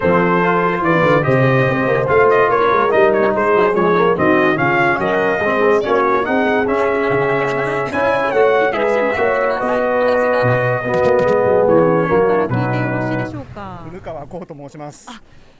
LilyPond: <<
  \new Staff \with { instrumentName = "trumpet" } { \time 4/4 \tempo 4 = 144 c''2 d''4 dis''4~ | dis''4 f''8 dis''8 cis''4 dis''8 cis''8 | c''4 cis''4 dis''4 f''4 | dis''2 cis''4 fis''4 |
e''2. gis''4 | fis''4 e''2 dis''4~ | dis''1 | cis''2 b'2 | }
  \new Staff \with { instrumentName = "horn" } { \time 4/4 a'2 b'4 c''4~ | c''2 ais'2 | gis'2 fis'4 f'4 | ais'4 gis'4 fis'4 gis'4~ |
gis'2. cis''4~ | cis''4 b'4 cis''4 b'4~ | b'2 fis'4 gis'4~ | gis'4 fis'8 e'8 dis'2 | }
  \new Staff \with { instrumentName = "trombone" } { \time 4/4 c'4 f'2 g'4~ | g'4 f'2 dis'4~ | dis'4 gis8 ais8 c'4 cis'4~ | cis'4 c'4 cis'4 dis'4 |
cis'2. e'4 | fis'4 gis'4 fis'2~ | fis'2 b2~ | b4 ais4 fis2 | }
  \new Staff \with { instrumentName = "tuba" } { \time 4/4 f2 e8 d8 c4 | c'8 ais8 a4 ais8 gis8 g4 | gis8 fis8 f4 dis4 cis4 | fis4 gis4 ais4 c'4 |
cis'4 cis2 cis'4 | a4 gis4 ais4 b4~ | b4 b,4 b8 ais8 gis8 fis8 | e4 fis4 b,2 | }
>>